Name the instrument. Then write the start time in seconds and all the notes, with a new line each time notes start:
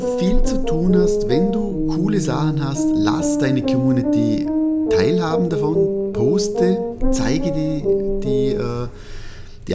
tuba
0.00 B3
0.44 C4
0.64 A#3
0.87 G#3
1.29 A#3
1.70 D#3
2.74 D#4
3.19 D4
3.63 C4
4.03 D4
4.45 D#4
4.86 A3
5.29 A#3
5.49 G#3
5.73 G3
6.13 G#3
6.54 A#3
7.01 C4
7.38 C#4
7.83 G3
8.23 G#3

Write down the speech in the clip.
viel zu tun hast, wenn du coole Sachen hast, lass deine Community teilhaben davon, poste, zeige die, die, äh, die